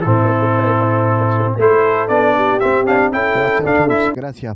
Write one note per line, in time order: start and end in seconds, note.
0.00 1.57 A2
0.00 1.59 C4
0.00 1.55 E4
0.00 1.54 A4
1.57 2.09 A3
1.57 2.08 E4
1.57 2.35 A4
1.57 2.08 C5
2.08 2.60 B3
2.08 2.59 D4
2.08 2.59 D5
2.35 3.12 G4
2.59 2.85 C4
2.59 3.12 C4
2.59 2.85 E5
2.85 3.11 D4
2.85 3.12 F5
3.11 3.63 C#4
3.11 3.63 E4
3.11 4.15 A4
3.11 3.63 G5
3.63 3.89 D4
3.63 4.15 D4
3.63 3.88 F5
3.88 4.14 E4
3.88 4.14 E5